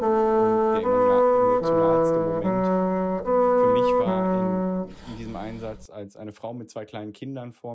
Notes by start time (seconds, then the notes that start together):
0.00 A3
0.82 B3
1.60 E3
2.42 F#3
3.24 B3
4.04 F#3